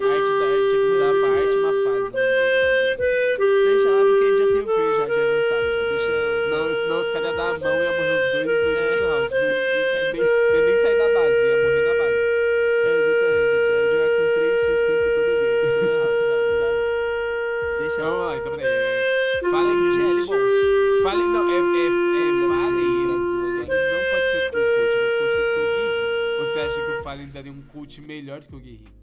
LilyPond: \new Staff \with { instrumentName = "clarinet" } { \time 4/4 \tempo 4 = 71 g'2~ g'8 c''4 b'8 | g'4. a'8 ais'2~ | ais'4 c''4 ais'4 c''4 | ais'1~ |
ais'1~ | ais'2 c''4 f'4 | g'4 f'2. | c''4 ais'2. | }